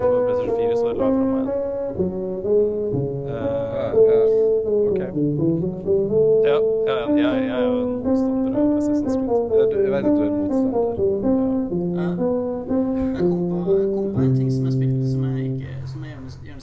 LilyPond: \new Staff \with { instrumentName = "tuba" } { \time 4/4 \tempo 4 = 123 b4 ais4 c'4 cis'4 | fis4 gis4 cis4 cis'4 | a4. gis8 fis8 d8 e8 fis8 | g8 a2 d'8 c'8 b8~ |
b8 c'4 d'4 c'8 ais8 a8 | g8 d'4 c'8 ais8 g8 c'4 | f4 b4 c'4 f4 | g4 c2. | }